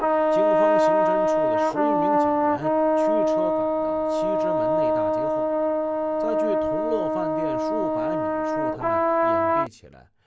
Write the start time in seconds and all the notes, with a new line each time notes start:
0.00 D#4
1.74 D4
2.60 D#4
8.81 E4